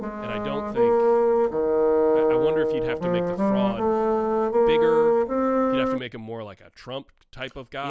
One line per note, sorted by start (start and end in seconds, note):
0.00 0.74 G#3
0.74 1.49 A#3
1.50 2.99 D#3
2.99 3.36 F3
3.36 3.74 G3
3.77 4.51 A3
4.51 5.26 A#3
5.27 5.98 C4